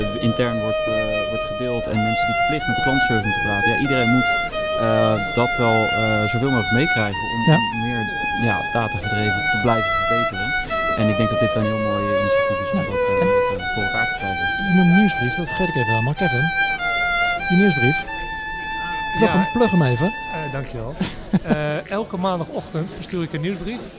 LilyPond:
\new Staff \with { instrumentName = "violin" } { \time 4/4 \tempo 4 = 93 dis''2. f''4 | fis''4 gis''4 f''4 dis''4 | f''2 fis''4 ais''4 | gis''2 fis''4 e''4 |
fis''8 e''8 dis''4 cis''2 | b'4 fis''4 g''2 | a''4 g''4 f''4 g''4 | a''1 | }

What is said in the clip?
intern wordt, wordt gedeeld. En mensen die verplicht met de klantenservice moeten praten. Ja, iedereen moet eh, dat wel eh, zoveel mogelijk meekrijgen om, Ja. om meer ja, datagedreven te blijven verbeteren. En ik denk dat dit een heel mooi initiatief is om Ja. dat, eh, om dat voor elkaar te krijgen. Je noemt nieuwsbrief, dat vergeet ik even helemaal. Kevin, die nieuwsbrief, plug, Ja, hem, plug hem even. Eh, dankjewel. Eh, elke maandagochtend verstuur ik een nieuwsbrief.